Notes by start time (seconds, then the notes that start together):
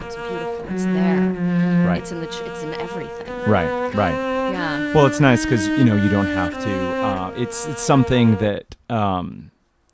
0.00 A#3
0.69 F#3
1.34 F3
1.97 A#3
3.26 B3
3.92 C4
4.55 D4
5.24 D#4
5.88 D4
6.52 C4
7.17 A#3